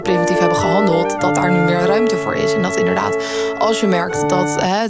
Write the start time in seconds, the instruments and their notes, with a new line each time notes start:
0.00 tuba A#3, trombone D4, horn F4
0.07 trumpet D5
0.32 tuba A3
0.59 tuba G3, horn A#4, trumpet E5
0.91 trumpet F5
1.04 trumpet G5
1.18 tuba D3, horn A4, trumpet F5
1.75 tuba A3, trombone C#4, trumpet E5
4.08 tuba D3, trombone D4, trumpet F#5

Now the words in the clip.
preventief hebben gehandeld, dat daar nu meer ruimte voor is. En dat inderdaad, als je merkt dat hè,